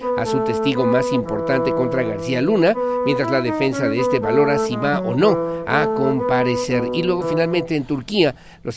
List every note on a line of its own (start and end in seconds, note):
0.00 0.23 B3
0.23 0.72 A3
0.72 1.22 B3
1.24 2.72 E3
2.72 3.21 B3
3.21 3.45 E4
3.45 3.70 D#4
3.70 3.95 C#4
3.95 4.20 B3
4.21 4.69 A3
4.69 4.91 G#3
4.91 5.15 F#3
5.19 5.67 E3
5.67 6.16 A3
6.16 6.66 B3
6.68 7.17 B2
7.17 7.67 E3